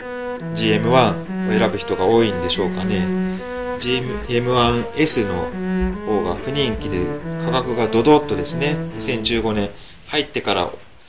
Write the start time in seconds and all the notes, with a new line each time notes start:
0.00 B3
0.40 E3
1.27 F#3
1.69 A#3
2.11 B3
2.54 F#3
3.38 B3
3.82 A#3
4.03 G#3
4.24 A#3
5.11 B3
5.52 F#3
5.93 G#3
6.40 A3
6.78 D3
7.22 E3
7.63 A3
8.09 D3
8.49 E3
8.90 A2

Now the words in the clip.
GM1 を選ぶ人が多いんでしょうかね。GM1S の 方が不人気で価格がドドッとですね、2015年 入ってから